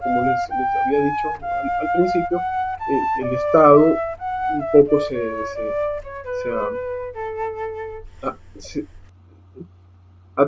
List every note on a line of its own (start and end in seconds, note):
0.00 0.46 F5
0.49 0.91 G5
0.91 1.37 G#5
1.41 2.30 F5
2.30 2.76 F#5
2.79 3.21 A5
3.21 3.68 D5
3.70 4.16 E5
4.18 4.59 F#5
4.59 4.82 E5
4.87 5.10 D5
5.12 5.54 C#5
5.54 6.01 D5
6.03 6.24 C#5
6.24 7.14 B4
7.14 8.06 A4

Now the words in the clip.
como les, había dicho al, principio, el, Estado un poco se, ha